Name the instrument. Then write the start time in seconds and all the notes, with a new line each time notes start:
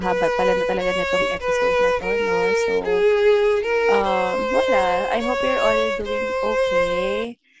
violin
0.01 B4
0.79 C#5
1.39 B4
2.01 A#4
2.84 G#4
3.62 A#4
4.04 C5
5.19 C#5
6.05 C5